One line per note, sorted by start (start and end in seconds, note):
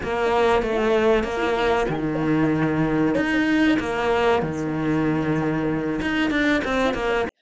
0.03 0.62 A#3
0.62 1.23 A3
1.23 1.86 A#3
1.89 3.15 D#3
3.15 3.78 D#4
3.79 4.42 A#3
4.42 6.00 D#3
6.01 6.30 D#4
6.30 6.61 D4
6.64 6.94 C4
6.94 7.25 A#3